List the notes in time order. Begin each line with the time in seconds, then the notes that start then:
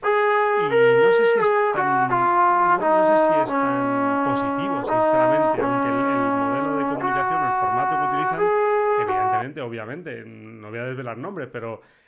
0.03 G#4
0.70 A#4
1.40 G#4
1.76 F#4
2.10 F4
2.80 D#4
3.47 C#4
4.88 D#4
5.60 C#4
7.01 F#4
8.37 G#4
9.07 F#4